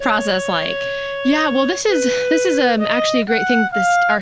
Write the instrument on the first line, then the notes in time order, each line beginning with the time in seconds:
clarinet
0.00 C#5
1.88 B4
2.77 D#5
3.26 F#5
3.71 F5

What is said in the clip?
process like? Yeah, well, this is this is um, actually a great thing this our